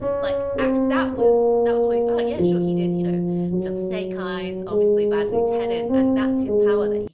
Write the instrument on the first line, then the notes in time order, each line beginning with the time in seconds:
tuba
0.00 C#4
0.58 C4
1.17 A#3
2.37 F3
3.51 F#3
4.69 G#3
5.31 A#3
5.89 C4
6.47 G#3